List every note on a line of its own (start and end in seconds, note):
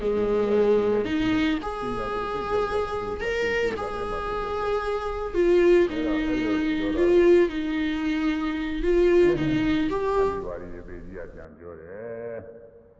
0.00 1.04 G#3
1.04 1.58 D#4
1.62 3.20 G#4
3.20 3.74 A#4
3.76 5.34 G#4
5.34 5.87 F4
5.90 6.96 D#4
6.96 7.49 F4
7.49 8.82 D#4
8.82 9.36 F4
9.36 9.89 D#4
9.89 10.43 G4